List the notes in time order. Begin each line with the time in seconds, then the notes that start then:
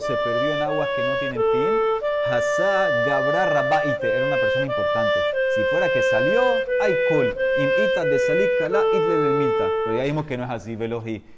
0.00 D5
0.66 C#5
1.35 A4
2.01 D5
3.99 C5
4.67 D5
5.33 C5
6.66 B4
7.35 C5
8.01 B4
8.69 A4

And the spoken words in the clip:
se perdió en aguas que no tienen fin, Hasa Gabra Rabaite era una persona importante. Si fuera que salió, hay kol. Im ita de salik kala itle el milta. Pero ya vimos que no es así, veloji.